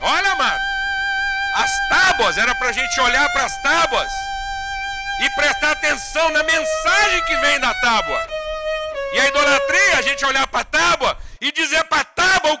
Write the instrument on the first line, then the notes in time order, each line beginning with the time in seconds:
violin
0.00 G5
2.76 F5
3.44 G5
6.21 D#5
6.89 E5
7.57 F#5
7.92 E5
8.28 D#5
8.94 C#5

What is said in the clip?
Olha, amados, as tábuas, era para a gente olhar para as tábuas e prestar atenção na mensagem que vem da tábua. E a idolatria, a gente olhar para a tábua e dizer para a tábua o